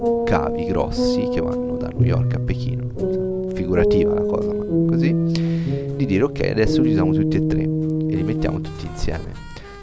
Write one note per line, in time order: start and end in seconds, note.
0.00 0.96 A#3
0.96 1.94 B3
1.97 2.96 B2
2.99 3.72 F#3
3.72 4.68 G#3
4.68 5.65 E3
5.65 6.63 C#3
6.64 8.61 D#3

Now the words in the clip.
cavi grossi che vanno da New York a Pechino, figurativa la cosa, ma così, di dire ok adesso li usiamo tutti e tre e li mettiamo tutti insieme.